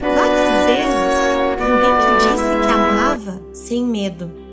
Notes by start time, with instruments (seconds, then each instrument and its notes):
0.00 cello B3, horn D4, flute F#4, oboe B4
0.77 cello A#3, horn C#4, oboe C#5
1.57 horn B3, cello B3, oboe D5
1.96 cello A3
2.36 cello G#3, flute E4, oboe E5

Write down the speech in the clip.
Várias vezes, alguém que disse que amava sem medo,